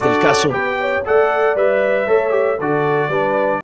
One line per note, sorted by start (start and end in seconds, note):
0.00 0.27 D4
0.00 0.49 F#4
0.00 0.51 A4
0.00 0.52 D5
0.27 0.49 C#4
0.49 1.01 B3
0.49 1.01 G4
0.49 0.78 B4
0.49 1.04 G5
0.80 1.06 C#5
1.05 1.55 A3
1.05 1.56 A4
1.05 2.06 D5
1.05 1.57 F#5
1.55 2.07 G3
1.55 2.07 B4
1.55 2.60 E5
2.06 2.59 A3
2.06 2.30 A4
2.06 2.57 C#5
2.30 2.55 G4
2.57 3.08 D3
2.57 3.11 F#4
2.57 3.08 A4
2.57 3.61 D5
3.08 3.60 G3
3.08 3.61 D4
3.08 3.60 B4